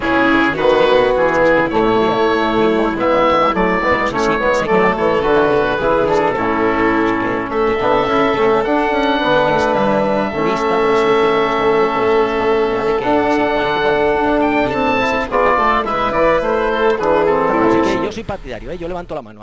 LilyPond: <<
  \new Staff \with { instrumentName = "oboe" } { \time 4/4 \tempo 4 = 106 gis'4 b'4 gis'4 cis''4~ | cis''4~ cis''16 e''4 d''4 cis''8.~ | cis''16 d''8 cis''8 b'4. a'4~ a'16~ | a'4~ a'16 e''2 fis''8.~ |
fis''4~ fis''16 e''2~ e''8.~ | e''2. fis''4~ | fis''4. g''8 a''4 d''4 | e''8 d''8 c''4 b'8 a'4. | }
  \new Staff \with { instrumentName = "violin" } { \time 4/4 e'4 fis'4. e'4.~ | e'1~ | e'16 a'2 gis'4 e'8.~ | e'4~ e'16 a'2~ a'8.~ |
a'16 b'2 a'4.~ a'16~ | a'1~ | a'2. gis'8 a'8 | b'4. a'8 gis'4 e'4 | }
  \new Staff \with { instrumentName = "trombone" } { \time 4/4 cis'4 b2 a4~ | a4~ a16 b4 a8 b8 cis'8 b16~ | b16 a4 fis'4 e'8 d'8 cis'8.~ | cis'4.~ cis'16 d'8 e'8 cis'8 d'8.~ |
d'2~ d'16 cis'4.~ cis'16~ | cis'2. d'4~ | d'2~ d'8 e'8 f'4 | e'2 d'8 c'4. | }
  \new Staff \with { instrumentName = "bassoon" } { \time 4/4 cis4 dis4 e4 a,4 | a4~ a16 gis4 fis8 gis8 a8 gis16~ | gis16 fis8 e8 d4 e4 a,8.~ | a,4~ a,16 a8 b8 cis'8 a8 d'8 cis'16~ |
cis'16 b8 a8 g4 a4.~ a16~ | a2. d'4 | d4 d'4 c'4 b8 a8 | gis8 e8 a4 e4 a,4 | }
>>